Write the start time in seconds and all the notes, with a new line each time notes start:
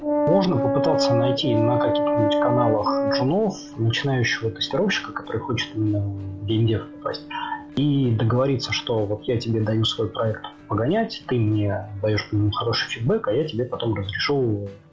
0.00 D4
0.46 C#4
1.41 D4
2.82 C#4
3.27 D4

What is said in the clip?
можно попытаться найти на каких-нибудь каналах джунов начинающего тестировщика, который хочет именно в геймдев попасть, и договориться, что вот я тебе даю свой проект погонять, ты мне даешь по нему хороший фидбэк, а я тебе потом разрешу